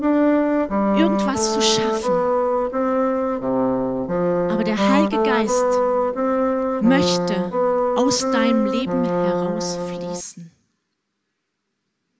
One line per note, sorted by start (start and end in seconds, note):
0.00 0.68 D4
0.69 1.32 G3
1.32 2.01 A3
2.01 2.69 B3
2.71 3.40 C4
3.40 4.07 C3
4.07 4.75 F3
4.76 5.10 G3
5.10 5.45 A3
5.45 6.13 B3
6.14 6.82 C4
6.82 7.50 F3
7.50 8.18 B3
8.19 8.85 C4
8.85 10.21 F3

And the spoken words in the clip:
irgendwas zu schaffen. Aber der Heilige Geist möchte aus deinem Leben herausfließen.